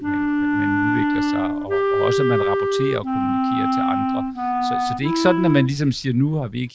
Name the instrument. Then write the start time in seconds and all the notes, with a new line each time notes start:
clarinet
0.00 D4
1.67 G4
3.01 C4
4.33 B3
5.01 E4